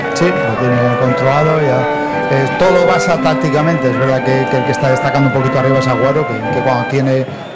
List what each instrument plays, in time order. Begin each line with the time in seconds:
0.00 tuba A#3, trombone C#4, horn C#5, trumpet F#5
0.55 tuba B3, trombone F#4, horn B4, trumpet D5
1.06 tuba C#4, trombone E4, trumpet E5
1.35 horn A4
1.56 tuba D4, trombone D4, trumpet F#5
2.09 tuba B3, horn G4, trumpet G5
2.62 tuba G3, trombone B3, trumpet F5
3.15 tuba C4, trombone C4, trumpet E5
4.17 tuba B3, trombone D4, trumpet G5
4.85 trumpet F5
5.34 trombone C4, tuba C4, trumpet E5
6.15 trumpet F5
6.38 tuba B3, trombone D4, trumpet G5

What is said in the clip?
Sí, lo tiene controlado ya. Eh, todo basa tácticamente. Es verdad que, que el que está destacando un poquito arriba es Aguaro, que, que cuando tiene